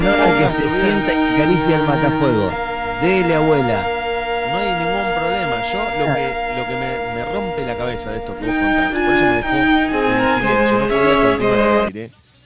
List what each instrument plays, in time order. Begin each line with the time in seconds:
0.00 cello A#3, viola D4, violin A#4 F5
0.48 viola D#4, cello D#4, violin G5
1.50 cello D#3
2.46 cello A#3, viola D4, violin F5
8.41 viola D#4, cello D#4, violin G5
8.91 cello D4, viola F4, violin G#5
9.41 cello D#4, viola D#4, violin G5
9.88 cello C4, violin G#4 G#5
10.16 violin A#4
10.39 cello G#3, viola G#4, violin C5
10.88 cello C#4, violin C#5 E5
11.39 cello G#3, violin C5 D#5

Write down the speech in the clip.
nona que se en- sienta y acaricia el matafuego. Dele, abuela. No hay ningún problema. Yo lo que, lo que me, me rompe la cabeza de esto que vos contás, por eso me dejó en silencio, no podía continuar al aire,